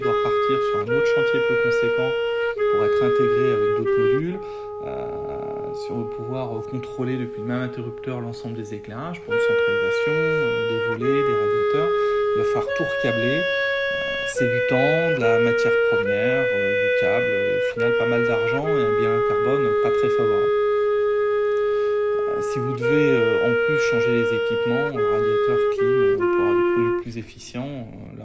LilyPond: \new Staff \with { instrumentName = "clarinet" } { \time 4/4 \tempo 4 = 71 gis'4 ais'2 gis'4~ | gis'8 g'8 gis'2.~ | gis'2. ais'4~ | ais'4 gis'2 cis''4~ |
cis''4 b'4 ais'4 b'4~ | b'4 ais'4 gis'2~ | gis'2. ais'4~ | ais'4. gis'4 g'8 f'4 | }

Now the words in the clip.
doit repartir sur un autre chantier plus conséquent pour être intégré avec d'autres modules. Si on veut pouvoir contrôler depuis le même interrupteur l'ensemble des éclairages pour une centralisation, euh, des volets, des radiateurs, il va falloir tout recabler. Euh, c'est du temps, de la matière première, euh, du câble, au final pas mal d'argent et un bilan carbone pas très favorable. Si vous devez en plus changer les équipements, radiateur, clim, pour avoir des produits plus efficients, là